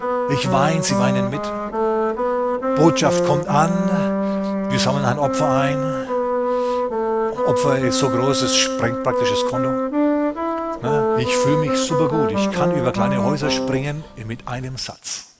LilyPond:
\new Staff \with { instrumentName = "bassoon" } { \time 4/4 \tempo 4 = 139 b4 fis4 g4 gis4 | a4 b4 c'4 f4 | g1 | c'2 b2 |
a4 b4 c'2~ | c'4 b4 c'4 d'4 | e'4 a4 b4 c'8 b8 | a8 g8 f4 g4 c4 | }